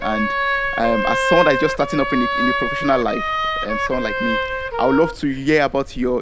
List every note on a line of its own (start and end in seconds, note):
0.00 0.82 C#5
0.82 1.77 C5
1.78 3.05 C#5
3.07 3.68 D#5
3.68 3.89 C#5
3.91 4.71 C5
4.71 5.13 A#4